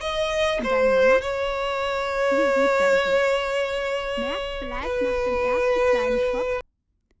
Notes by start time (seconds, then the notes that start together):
0.00 D#5
0.64 C5
1.21 C#5
4.82 B4